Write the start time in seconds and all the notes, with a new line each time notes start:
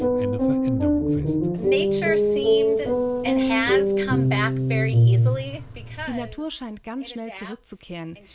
0.00 B3
0.38 C4
0.79 D4
1.00 D3
1.24 D#3
1.40 F3
1.62 G3
2.03 G#3
2.43 A3
2.85 B3
3.25 C4
3.67 G3
4.09 C3
4.91 A#2